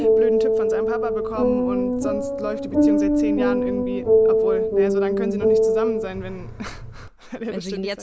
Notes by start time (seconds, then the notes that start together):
0.00 A3
1.36 B3
2.01 C#4
2.73 D4
3.37 B3
4.05 A3
4.71 G3
5.40 A3